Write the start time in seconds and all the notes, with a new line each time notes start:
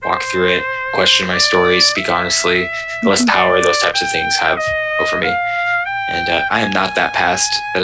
0.02 C5
1.32 D5
1.95 E5
3.27 D5
3.93 G5
4.56 D#5
5.22 F5
5.85 G5
6.53 G#5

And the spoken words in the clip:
walk through it question my stories speak honestly the less mm-hmm. power those types of things have over me and uh, i am not that past that